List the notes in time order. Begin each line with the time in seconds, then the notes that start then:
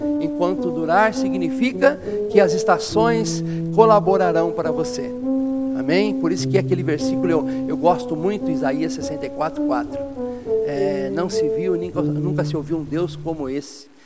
0.00 D4
0.56 B3
1.14 C4
1.72 F#3
2.04 G#3
2.30 A3
2.91 E3
4.04 A3
4.63 B3
5.22 C4
6.38 C3
6.99 C4
7.83 B3
8.40 C4
9.00 C#4
9.55 D4
9.90 C#4
10.16 B3
10.46 A3
10.74 G3
11.30 A3
11.94 D3